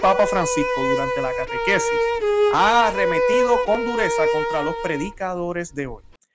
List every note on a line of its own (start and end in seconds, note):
0.00 1.46 B4
1.47 2.20 A#4
2.20 2.57 G#4
2.57 2.93 A#4
2.93 3.66 B4
3.66 5.13 A#4